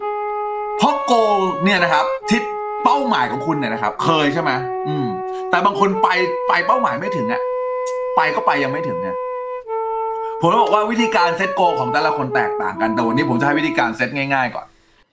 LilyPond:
\new Staff \with { instrumentName = "saxophone" } { \time 4/4 \tempo 4 = 137 gis'2 cis''2 | c''4 gis'2.~ | gis'4 fis'2.~ | fis'4 g'8 a'8 b'4 cis''4 |
b'1~ | b'2 a'2 | gis'4 a'8 b'8 cis''8 a'4. | gis'4 e'2. | }